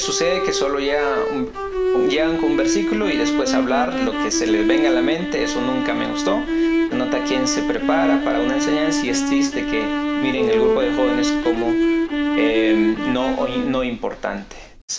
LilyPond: \new Staff \with { instrumentName = "viola" } { \time 4/4 \tempo 4 = 139 g'2 a'4. g'8 | fis'4 e'2 d'4 | c'8 b8 c'8 d'8 e'2 | d'2. e'4 |
d'2 cis'4 d'4~ | d'4 cis'4 d'2 | a4 d'4. e'16 f'16 e'4 | d'4 e'4 d'8 c'8 b4 | }